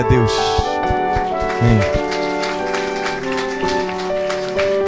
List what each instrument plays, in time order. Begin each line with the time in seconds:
0.00 tuba A3, trombone E4, horn A4, trumpet C#5
0.63 tuba B3, trombone D4, trumpet D5
0.95 horn G#4
1.28 tuba C#4, trombone E4, horn A4, trumpet E5
1.91 tuba D4, trombone D4, trumpet F5
2.57 tuba B3, horn G4, trumpet G5
3.21 tuba C4, trombone C4, trumpet A5
3.54 trombone D4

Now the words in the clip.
a Deus. Amém.